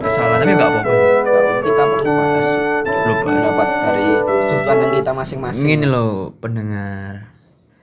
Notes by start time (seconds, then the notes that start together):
0.00 C#4 E4 A4 E5
0.40 D4 F#5
0.82 G#3 B3 B4 E5
1.24 D5
1.61 A3 E4 A4 C#5
2.02 D3 D4 F#5
2.43 D4
2.84 C#4 E4 A5
3.24 D4 F#5
3.64 C#4
3.84 B3 B4
4.06 A3
4.26 G3 E5
4.66 A3 C#4 A4
4.87 G4